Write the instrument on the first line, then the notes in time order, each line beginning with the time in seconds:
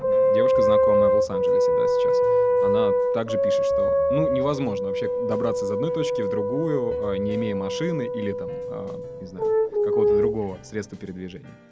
horn
0.00 C5
1.30 B4
3.26 C#5
4.52 B4
9.38 A4
9.72 G#4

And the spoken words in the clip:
девушка знакомая в Лос-Анджелесе, да, сейчас, она также пишет, что ну невозможно вообще добраться из одной точки в другую, э, не имея машины или там, э, не знаю, какого-то другого средства передвижения